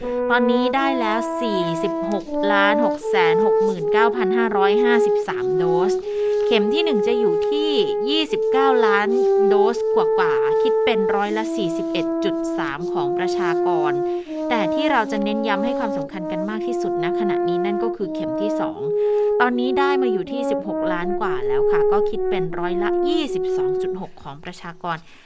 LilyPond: \new Staff \with { instrumentName = "horn" } { \time 4/4 \tempo 4 = 80 b4 e'2 d'4 | a'4 gis'8 fis'8 gis'4 fis'4 | gis'2. a'4 | g'4 a'2 e'4~ |
e'4 f'2 dis'4 | cis'4. dis'8 f'2 | dis'4 gis'4 fis'4 cis'8 dis'8 | f'16 fis'16 gis'4 fis'8 f'4 fis'4 | }